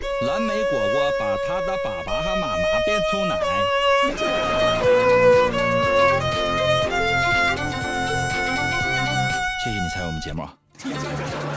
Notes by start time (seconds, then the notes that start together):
0.02 C#5
2.07 D#5
3.42 C#5
4.17 D#5
4.81 B4
5.52 C#5
6.20 D#5
6.90 F5
7.56 F#5